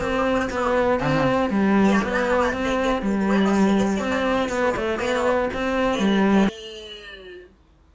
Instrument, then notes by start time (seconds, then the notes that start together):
cello
0.00 C4
0.50 B3
1.00 C4
1.50 G3
2.03 B3
2.52 C4
3.02 G3
3.99 C4
4.48 B3
4.76 A3
4.99 B3
5.53 C4
5.99 G3